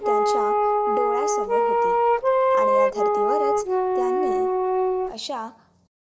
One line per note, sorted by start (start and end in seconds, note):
0.00 1.46 G#4
1.46 2.20 A#4
2.22 2.91 C5
2.91 3.63 G#4
3.63 5.09 F#4